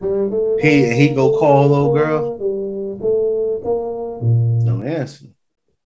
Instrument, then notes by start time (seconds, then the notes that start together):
tuba
0.01 G3
0.30 A3
0.60 A#3
1.19 A3
1.82 A#3
2.39 G3
3.01 A3
3.64 A#3
4.20 A#2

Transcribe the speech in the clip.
He and he go call old girl. No answer.